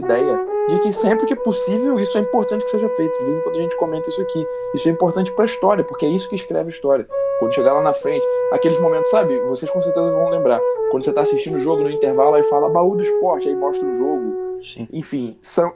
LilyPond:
\new Staff \with { instrumentName = "horn" } { \time 4/4 \tempo 4 = 131 fis'4 gis'4 a'4 b'4~ | b'1~ | b'1~ | b'2.~ b'8 cis''8~ |
cis''4. b'2~ b'8~ | b'4 cis''2 b'8 a'8 | gis'4 fis'8 gis'8 a'2 | gis'4 fis'2. | }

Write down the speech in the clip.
ideia de que sempre que é possível isso é importante que seja feito. De vez em quando a gente comenta isso aqui. Isso é importante para a história, porque é isso que escreve a história. Quando chegar lá na frente, aqueles momentos, sabe? Vocês com certeza vão lembrar. Quando você está assistindo o jogo no intervalo, aí fala baú do esporte, aí mostra o jogo. Sim. Enfim, são,